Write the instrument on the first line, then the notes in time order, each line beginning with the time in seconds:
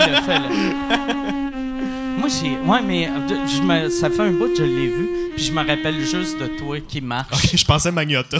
viola
0.00 C#4
1.52 C4
3.04 C#4
3.80 F4
5.30 D#4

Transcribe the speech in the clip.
ouais, fais-le, fais-le. Moi, j'ai. Ouais, mais euh, je me... ça fait un bout que je l'ai vu, puis je me rappelle juste de toi qui marche. je pensais Magnota.